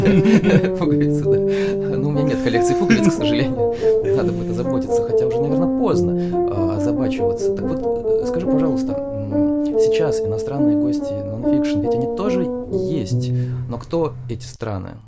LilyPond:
\new Staff \with { instrumentName = "tuba" } { \time 4/4 \tempo 4 = 142 g4 fis4 d4 g4~ | g4 c'4 f'4 e'8 d'8 | c'8 ais8 a8 g8 f4 c'8 ais8 | a8 ais8 c'4 f4 f'8 e'8 |
d'8 c'8 ais8 g8 c'8 ais8 a8 b8 | c'4 cis'4 d'4 a4~ | a4 d'4 cis'4 d'4 | ais4 b4 fis4 b,4 | }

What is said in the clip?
Пуговицу, да. Ну, у меня нет коллекции пуговиц, к сожалению. Надо будет озаботиться, хотя уже, наверное, поздно э, озабачиваться. Так вот, э, скажи, пожалуйста, сейчас иностранные гости нонфикшн, ведь они тоже есть. Но кто эти страны?